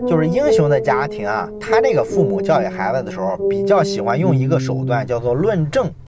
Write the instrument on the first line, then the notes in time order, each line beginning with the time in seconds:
tuba
0.00 B3
0.44 A3
0.84 G#3
1.66 A3
2.10 G3
2.53 F#3
3.38 G3
4.21 C3